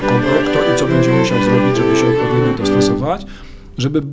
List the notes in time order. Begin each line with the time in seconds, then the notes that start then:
0.00 G3 D4 G4 B4
0.21 A3 C5
0.43 B3 D5
0.65 E4
0.77 F4
0.86 E3 E4 C5
1.05 F#3 A4
1.28 G3 D4 B4
1.49 G4
1.70 C3 E4 A4
2.14 D3 D4 F#4
2.38 C4
2.58 G2 B3 D4 G4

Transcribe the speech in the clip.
kogo, kto i co będzie musiał zrobić, żeby się odpowiednio dostosować żeby